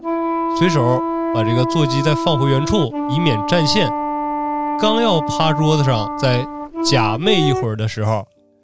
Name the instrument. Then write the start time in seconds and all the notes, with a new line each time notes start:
saxophone
0.00 E4
2.87 D4
6.70 E4
7.18 F#4